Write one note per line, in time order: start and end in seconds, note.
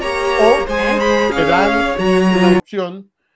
0.00 0.66 A#3
0.00 0.67 G4
0.00 0.66 C#5
0.00 0.65 A#5
0.66 1.29 G#3
0.66 1.96 G#4
0.66 1.31 C5
0.66 0.99 G#5
0.99 1.31 B5
1.29 1.94 C#4
1.29 2.60 C#5
1.29 1.97 F5
1.96 2.60 F#3
1.96 2.29 F#4
1.96 2.60 A#5
2.32 2.60 F4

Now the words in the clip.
O te dan la opción